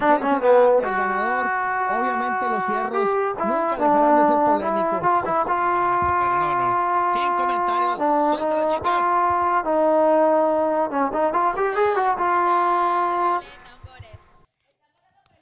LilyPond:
\new Staff \with { instrumentName = "trombone" } { \time 4/4 \tempo 4 = 143 d'8 cis'8 b4 fis'2~ | fis'2. g'4 | e'4 d'2 e'4 | f'8 e'8 f'2.~ |
f'2. d'4 | dis'4 f'2 dis'4~ | dis'2 cis'8 dis'8 f'8 g'8 | gis'8 fis'8 f'2. | }